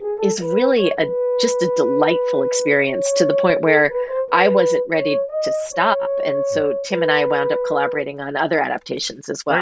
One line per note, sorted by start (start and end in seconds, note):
0.00 0.18 G#4
0.18 0.38 A4
0.40 0.76 B4
0.76 0.97 C#5
0.99 2.83 B4
2.85 3.63 C#5
3.63 3.84 A4
3.88 4.07 B4
4.07 4.28 C5
4.28 4.89 B4
4.90 5.28 C#5
5.28 5.69 D#5
5.71 6.89 C#5
6.89 8.11 B4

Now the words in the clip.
is really a just a delightful experience to the point where I wasn't ready to stop. And so Tim and I wound up collaborating on other adaptations as well.